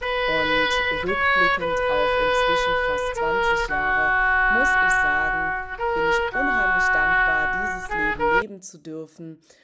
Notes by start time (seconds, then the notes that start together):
0.01 B4
1.06 C#5
1.60 B4
3.15 A#4
3.68 F#4
5.78 A#4
6.32 F#4
7.89 G#4
8.19 A#4